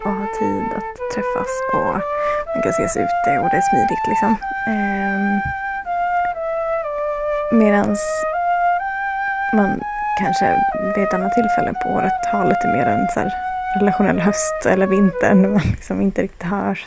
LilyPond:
\new Staff \with { instrumentName = "flute" } { \time 4/4 \tempo 4 = 123 a'2 b'4 c''4 | d''4 e''4 f''4 g''4 | a''4 g''2. | f''4 e''4 d''2 |
dis''4 f''4 g''2 | gis''4 g''4 dis''4 f''4 | fis''4 f''2 fis''4~ | fis''4 dis''4 cis''4 b'4 | }